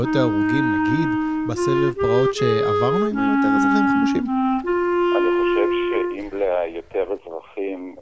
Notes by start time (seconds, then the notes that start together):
0.00 D#4
1.53 F4
1.95 G4
2.35 G#4
3.11 C#4
4.23 C4
4.63 F4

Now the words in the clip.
יותר הרוגים, נגיד, בסבב פרעות שעברנו, אם היו יותר אזרחים חמושים? אני חושב שאם ליותר אזרחים